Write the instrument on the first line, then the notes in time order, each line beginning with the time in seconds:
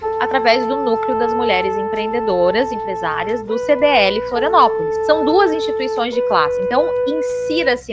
horn
0.01 A4
3.48 B4
4.34 A4
6.11 B4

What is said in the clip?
através do núcleo das mulheres empreendedoras, empresárias do CDL Florianópolis. São duas instituições de classe. Então, insira-se